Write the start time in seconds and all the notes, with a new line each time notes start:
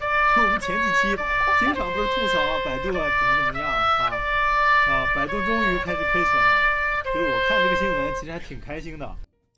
0.00 D5
0.61 C#5
1.16 D5
1.74 C5
2.93 D5
3.53 E5
4.11 D5
5.27 C#5
5.86 D5
7.05 C5